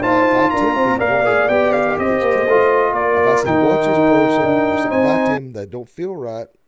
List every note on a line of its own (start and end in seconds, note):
0.00 0.49 D#4
0.00 0.98 F4
0.00 0.50 C5
0.00 0.50 A5
0.50 0.74 D4
0.50 0.75 A#4
0.50 0.99 A#5
0.74 0.99 C4
0.74 0.97 C5
0.97 1.48 A#3
0.97 1.22 A#4
0.97 1.95 D5
0.97 1.48 F5
1.24 1.49 G#4
1.48 1.97 B3
1.48 2.47 G4
1.48 1.72 G5
1.72 1.96 F5
1.98 2.20 C4
1.98 2.92 C5
1.98 2.94 D#5
2.20 2.45 A#3
2.46 2.92 A3
2.46 3.45 F4
2.92 3.41 A#3
2.92 4.87 A#4
2.92 3.43 D5
3.45 3.93 D#3
3.45 5.38 D#4
3.45 4.90 G5
3.93 4.42 D#4
4.43 4.90 D4
4.87 5.38 C4
4.87 5.36 C5
4.87 5.38 G#5